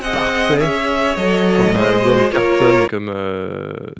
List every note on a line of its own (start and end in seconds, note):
0.00 0.58 C4
0.00 1.18 G#4
0.00 0.59 D#5
0.00 0.58 F#5
0.59 1.16 C#4
0.59 1.74 C#5
0.59 1.16 E5
1.16 1.74 F#3
1.16 1.75 A4
1.16 2.31 D#5
1.75 2.31 G#3
1.75 2.02 G#4
1.75 2.32 C5
2.02 2.30 F#4
2.31 2.88 A#3
2.31 2.88 F4
2.31 2.88 A#4
2.31 2.88 C#5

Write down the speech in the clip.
parfait quand Mhm. un album cartonne comme euh,